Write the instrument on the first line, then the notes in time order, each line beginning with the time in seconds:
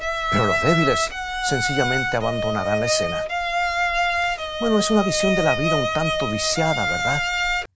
violin
0.00 E5
1.11 F#5
2.20 D#5
3.29 F5
4.37 D#5
6.55 F5